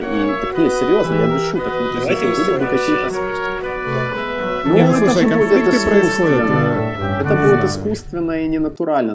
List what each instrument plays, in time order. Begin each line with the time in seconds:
0.00 double bass A#3, horn C#4, oboe C#5 F#5
0.27 oboe E5
0.38 horn F#4
0.53 double bass B3, oboe B4 D#5
1.02 double bass E3, horn G4, oboe E5
1.29 oboe A#4
1.54 double bass B3, horn F#4, oboe B4 D#5
2.05 double bass A#3, oboe C#5 E5
2.59 double bass B3, oboe B4 D5
3.08 double bass F#3, oboe A#4 C#5
3.62 double bass B3, oboe B4 D5
3.85 double bass A3
4.13 double bass G#3, horn B3, oboe E5
4.41 double bass F#3
4.65 double bass E3, horn E4, oboe A4
4.88 oboe G#4 D5
5.18 double bass A3, oboe A4 C#5
5.72 double bass G3
6.20 double bass F#3, horn D4, oboe D5
6.47 double bass D3
6.72 double bass A2, oboe E5
6.96 double bass G2, horn C#4, oboe G4
7.23 double bass D3, horn A3, oboe F#4 D5